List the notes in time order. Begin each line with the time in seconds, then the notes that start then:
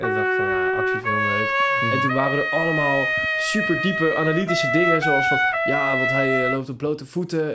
0.02 F#4
1.04 C#5
2.08 D#5
4.47 E5
5.01 F#5
5.52 E5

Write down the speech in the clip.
En dacht van, ja, actiefilm, leuk. Mhm. En toen waren er allemaal super diepe analytische dingen. Zoals van, ja, want hij eh, loopt op blote voeten.